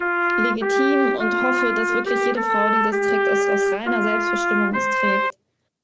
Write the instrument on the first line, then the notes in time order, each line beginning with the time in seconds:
trumpet
0.00 F4
0.61 G4
1.19 F4
2.05 G4
2.35 A4
2.92 G4
3.86 F4
4.72 C5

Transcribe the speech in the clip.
legitim und hoffe, dass wirklich jede Frau, die das trägt, aus, aus reiner Selbstbestimmung es trägt